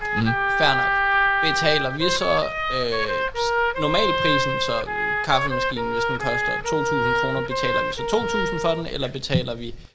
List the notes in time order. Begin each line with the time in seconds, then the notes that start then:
0.00 G#4
0.25 G4
1.99 C5
2.19 C#5
2.41 D#5
2.91 C#5
3.07 C5
3.34 A#4
3.74 C5
4.85 G#4
5.28 C#5
5.50 C5
5.76 A#4
6.19 G#4
6.64 A#4
7.49 C5
7.97 A#4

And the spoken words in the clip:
Mm. Fair nok. Betaler vi så øh, normalprisen, så kaffemaskinen, hvis den koster 2.000 kroner, betaler vi så 2.000 for den, eller betaler vi